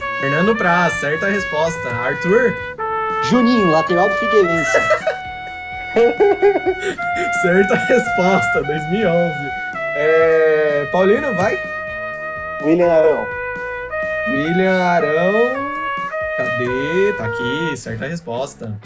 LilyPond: \new Staff \with { instrumentName = "trumpet" } { \time 4/4 \tempo 4 = 108 cis''4 d''4 cis''4 b'4~ | b'4 a'4 cis''4 d''4 | e''4 fis''2.~ | fis''8 f''4 fis''4 f''4 fis''8~ |
fis''4. e''4 dis''4.~ | dis''2. b'4~ | b'4 dis''4 fis''4 dis''4 | cis''4 dis''4 b'4 ais'4 | }